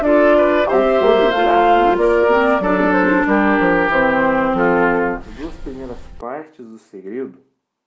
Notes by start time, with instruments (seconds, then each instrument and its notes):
0.00 bassoon D4, clarinet F4, oboe A4, flute D5
0.37 oboe B4
0.66 bassoon C4, clarinet G4, oboe C5, flute E5
1.01 bassoon A#3
1.31 bassoon A3, clarinet F4, flute F5
1.97 bassoon A#3, oboe A#4, flute D5
2.27 clarinet C4
2.59 bassoon F#3, clarinet D4, oboe A4
2.92 flute C5
3.26 bassoon G3, oboe G4, flute A#4
3.59 bassoon F3
3.88 bassoon E3, clarinet C4, flute C5
4.53 bassoon F3, oboe F4, flute A4